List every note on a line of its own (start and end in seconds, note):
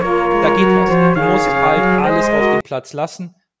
0.00 0.31 A#3
0.00 0.59 F4
0.00 0.89 A#4
0.00 1.14 C#5
0.32 0.57 G#3
0.57 0.86 F#3
0.57 1.15 F#4
0.89 1.16 F3
0.89 1.15 C5
1.14 1.45 D#3
1.14 2.31 G#4
1.14 2.01 C#5
1.14 2.01 F5
1.48 1.75 C#3
1.75 2.04 F#3
2.03 2.61 G#3
2.03 2.32 C5
2.03 2.61 D#5
2.32 2.61 F#4
2.32 2.61 A#4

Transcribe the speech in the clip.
Da geht was. Du musst halt alles auf dem Platz lassen